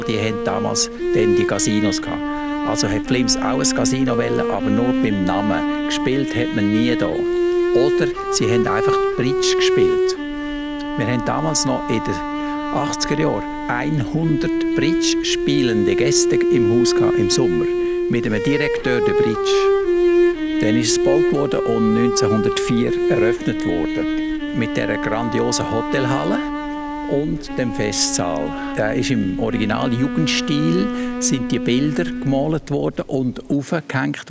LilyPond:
\new Staff \with { instrumentName = "viola" } { \time 4/4 \tempo 4 = 59 ais4 f'8 dis'8 d'4 c'4 | ais8 c'8 d'4 dis'4 f'4 | g'16 fis'16 g'8 fis'4 d'2~ | d'2 e'4 f'4~ |
f'2 ais'8 gis'8 g'8 f'8 | dis'8 f'8 g'4. f'8 dis'4 | d'2. cis'4~ | cis'4 b2. | }